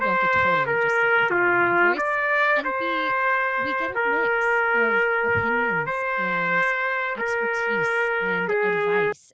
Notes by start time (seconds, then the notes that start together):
0.00 C5
0.66 A#4
1.30 F4
1.97 D5
2.64 C5
3.94 A#4
5.86 C5
7.17 A#4
8.48 G#4